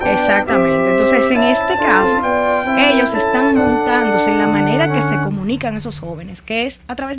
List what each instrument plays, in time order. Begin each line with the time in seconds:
0.00 tuba B3, trombone D4, horn D5, trumpet G5
0.46 tuba C4, trombone G4, horn C5, trumpet E5
1.32 tuba C#4, trombone E4, horn E5, trumpet A5
1.77 tuba D4, trombone F4, horn A4
2.02 tuba C4
2.22 tuba B3, horn D5, trumpet G5
2.65 tuba C4, trombone E4, horn C5
2.89 horn A#4
3.09 tuba C#4, horn A4, trumpet A5
3.54 trombone D4, tuba D4, trumpet F#5
4.45 tuba D3
4.86 trombone C#4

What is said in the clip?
Exactamente. Entonces, en este caso, ellos están montándose en la manera que se comunican esos jóvenes, que es a través